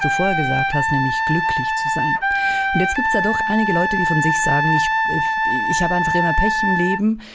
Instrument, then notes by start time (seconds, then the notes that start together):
trumpet
0.00 G5
0.71 A5
2.21 G5
2.95 A5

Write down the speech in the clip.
du vorher gesagt hast, nämlich glücklich zu sein. Und jetzt gibt's ja doch einige Leute, die von sich sagen, ich, ich habe einfach immer Pech im Leben.